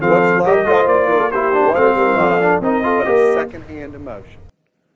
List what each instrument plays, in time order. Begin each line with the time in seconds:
0.00 tuba F3, trombone C4, horn A4, trumpet F5
0.43 tuba G3, trombone G4, horn A#4, trumpet D#5
0.64 tuba A3, trombone F4, horn C5
0.86 tuba A#3, trumpet D5
1.10 horn A#4
1.19 horn A4
1.31 trombone E4, horn G4, trumpet C5
1.52 trombone D4
1.74 tuba A3, trombone C4, horn C5, trumpet F5
1.94 tuba G3, horn A#4
2.15 tuba F3, horn A4
2.40 trombone D4
2.60 tuba C4, trombone D#4, horn A#4, trumpet D#5
2.83 trombone F4, horn A4
3.04 tuba A#3, trombone G4, horn A#4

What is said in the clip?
What's love got to do with it? What is love but a secondhand emotion?